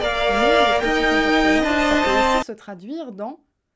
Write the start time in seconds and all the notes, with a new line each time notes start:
0.00 A#3 A#4 D5 F5
0.79 D#4 D#5 G5
1.62 D4 C5 A5
2.05 C4